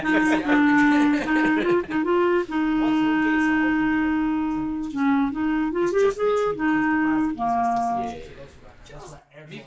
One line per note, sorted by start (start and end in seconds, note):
0.00 0.41 D#4
0.44 1.22 D4
1.22 1.61 D#4
1.61 1.82 F4
1.88 2.04 D#4
2.04 2.44 F4
2.48 4.92 D#4
4.92 5.31 C#4
5.31 5.72 D#4
5.72 5.91 F4
5.91 6.12 G4
6.15 6.55 G#4
6.55 7.35 D#4
7.35 8.17 A#3